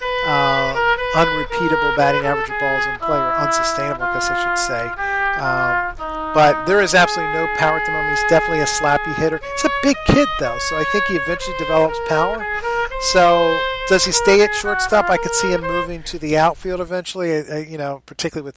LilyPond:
\new Staff \with { instrumentName = "oboe" } { \time 4/4 \tempo 4 = 121 b'4. ais'8 b'4 ais'4 | b'8 a'8 gis'4 e'2 | f'2 g'4 f'4 | dis'2 gis'2~ |
gis'2. cis''4 | dis''4 cis''2 c''4 | ais'4 gis'8 ais'8 c''2~ | c''8 ais'8 gis'8 fis'8 f'8 ais'4 c''8 | }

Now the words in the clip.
uh, unrepeatable batting average of balls in play, or unsustainable, I guess I should say. Um, but there is absolutely no power at the moment. He's definitely a slappy hitter. He's a big kid though, so I think he eventually develops power. So does he stay at shortstop? I could see him moving to the outfield eventually, uh, uh, you know, particularly with